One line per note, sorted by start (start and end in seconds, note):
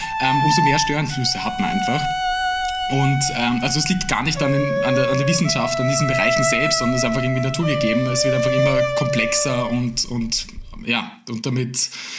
0.00 1.09 A5
1.09 4.35 F#5
4.35 5.44 C#5
5.44 7.62 E5
7.62 9.80 D5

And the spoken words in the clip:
ähm, umso mehr Störanflüsse hat man einfach. Und ähm, also es liegt gar nicht an, den, an, der, an der Wissenschaft, an diesen Bereichen selbst, sondern es ist einfach irgendwie naturgegeben. Es wird einfach immer komplexer und, und ja, und damit